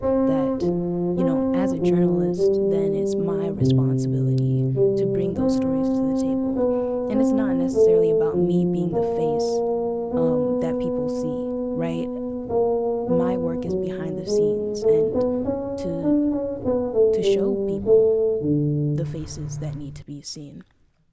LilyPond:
\new Staff \with { instrumentName = "tuba" } { \time 4/4 \tempo 4 = 101 c'4 f4 c'4 f4 | g2 c2 | g4 c'2 b4 | c'4 a4 f4 ais4~ |
ais4 b2.~ | b4 ais4 b4 fis4 | gis4 a8 b8 cis'4 d'8 cis'8 | b8 a8 g4 a4 d4 | }